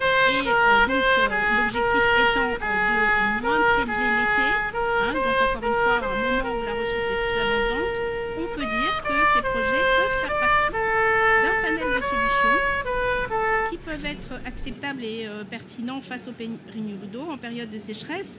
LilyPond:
\new Staff \with { instrumentName = "oboe" } { \time 4/4 \tempo 4 = 140 c''4 ais'4 c''4 gis'4 | ais'2 gis'2 | ais'4 gis'2 ais'4 | c''4 ais'4 c''4 ais'4~ |
ais'1 | dis''4 d''4 c''2 | d''4 a'2~ a'8 b'8 | cis''2 b'4 a'4 | }